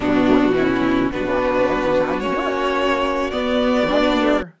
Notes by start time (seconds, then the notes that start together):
0.00 B2 B3 D4 F#4
0.57 C#4 E4
1.12 B3 D4 F#4 B4
2.20 A#3 C#4 C#5
3.30 B3 D5
3.88 D4